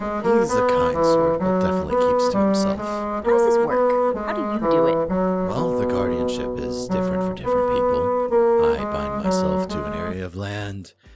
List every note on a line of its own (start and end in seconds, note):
0.00 0.23 G#3
0.23 0.46 A#3
0.48 0.92 B3
0.92 1.38 E3
1.39 1.85 F#3
1.88 2.32 B3
2.32 2.76 G3
2.76 3.22 G#3
3.23 3.68 A#3
3.68 4.13 B3
4.13 4.59 G#3
4.60 5.06 E3
5.08 5.53 F#3
5.53 6.88 B2
6.88 7.34 F#3
7.43 8.29 B3
8.29 8.75 A#3
8.76 9.22 G#3
9.22 9.68 F#3
9.68 10.13 G#3